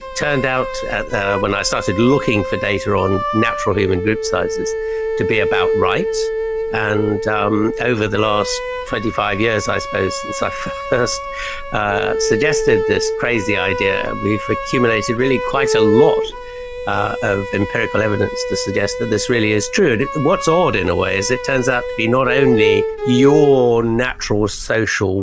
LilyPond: \new Staff \with { instrumentName = "viola" } { \time 4/4 \tempo 4 = 81 c''4. b'8 c''2 | d''4 a'2.~ | a'2. b'4 | cis''1 |
a'2 b'4 cis''4~ | cis''8 b'8 a'4 b'2~ | b'2. cis''4 | b'2 a'4 gis'4 | }